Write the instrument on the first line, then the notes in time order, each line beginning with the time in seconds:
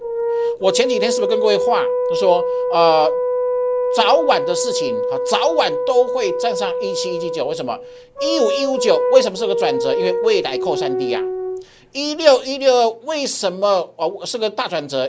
horn
0.00 A#4
0.60 B4
8.15 C#5
8.73 B4
9.36 A#4
10.48 F#4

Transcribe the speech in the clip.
我前几天是不是跟各位话就说，呃，早晚的事情，好，早晚都会站上一七一七九，为什么？一五一五九为什么是个转折？因为未来扣三 D 呀。一六一六二为什么哦是个大转折？